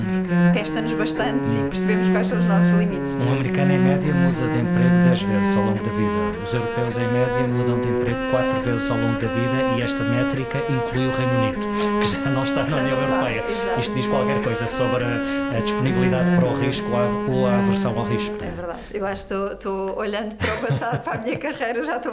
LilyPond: \new Staff \with { instrumentName = "cello" } { \time 4/4 \tempo 4 = 104 fis8 f8 dis4 cis4 fis4 | f4 cis4 fis4 f8 dis8 | f4 g4 gis4 ais4 | b4 b,4 c'4 cis'4 |
c'4 cis'4 ais4 c'4 | gis4 cis'4 c'4 ais4 | gis4 ais8 c'8 cis'4 gis8 fis8 | f8 cis8 gis4 g4 gis4 | }